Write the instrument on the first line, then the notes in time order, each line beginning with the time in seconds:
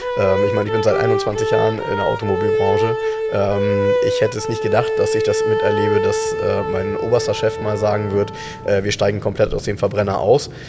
violin
0.00 B4
0.66 A4
0.89 G4
1.33 A4
1.79 A#4
2.20 A4
3.49 B4
4.35 A4